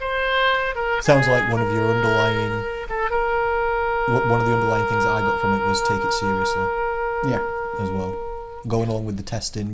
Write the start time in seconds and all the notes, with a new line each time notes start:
0.00 C5
0.75 A#4
1.04 G#4
1.55 A#4
2.89 A4
3.10 A#4